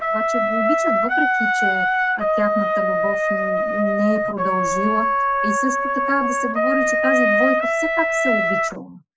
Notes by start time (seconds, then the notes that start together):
0.00 E5
1.09 F#5
2.20 D#5
4.36 C#5
6.55 D#5
7.60 E5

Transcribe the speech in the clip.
това, че го обичат, въпреки че тяхната любов не е продължила. И също така да се говори, че тази двойка все пак се е обичала.